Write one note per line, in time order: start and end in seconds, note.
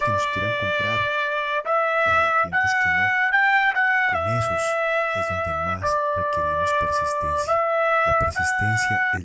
0.00 1.64 D5
1.65 2.48 E5
2.52 3.31 F#5
3.31 3.73 G5
3.74 4.14 F#5
4.14 5.80 E5
5.81 7.47 D5
7.47 8.30 E5
8.34 9.17 F#5